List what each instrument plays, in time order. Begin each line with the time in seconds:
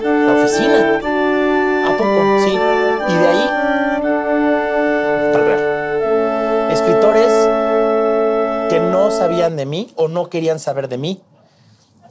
0.00 bassoon D4, horn D4, violin A4, clarinet F#5
0.49 bassoon D3, horn E4, clarinet G5
1.00 bassoon D4, horn F#4, violin D5, clarinet A5
2.00 bassoon G3, horn G4, clarinet B5
2.49 bassoon A3, horn F#4, clarinet A5
2.99 bassoon B3, horn D4, clarinet G5
3.53 bassoon C#4
4.02 bassoon D4, violin A4, clarinet F#5
5.02 bassoon D3
5.99 bassoon A3, horn C#4, clarinet E5